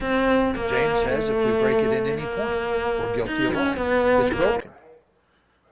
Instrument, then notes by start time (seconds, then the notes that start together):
cello
0.00 C4
0.55 A#3
1.09 A3
2.17 A#3
3.26 D#4
3.54 C#4
3.76 B3
4.32 A#3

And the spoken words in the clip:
James says if we break it in any point, we're guilty of all. It's broken.